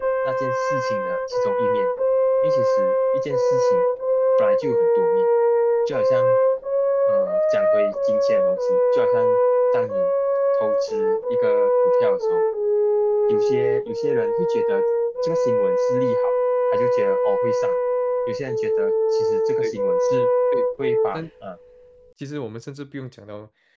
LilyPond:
\new Staff \with { instrumentName = "horn" } { \time 4/4 \tempo 4 = 91 c''2 b'4 c''4~ | c''4 b'4 c''4 ais'4~ | ais'4 c''4 cis''4 dis''4 | cis''4 b'2 cis''4~ |
cis''8 a'8 b'4. a'8 gis'4~ | gis'4 ais'2 b'4~ | b'1 | a'2 b'4. a'8 | }